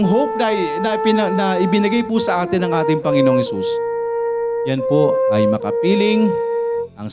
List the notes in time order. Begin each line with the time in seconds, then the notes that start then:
0.01 A4
2.15 A#4
2.39 F4
2.58 A#4
3.03 C5
3.46 A#4
4.76 C5
5.59 A#4